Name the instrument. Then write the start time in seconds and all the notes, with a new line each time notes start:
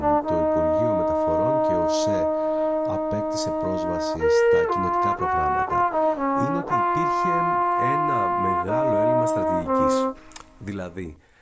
trombone
0.00 D4
0.23 D#4
4.19 A#4
4.68 F4
5.19 F#4
5.69 F4
5.92 D#4
6.16 C#4
6.70 F4
8.66 D#4
9.64 C4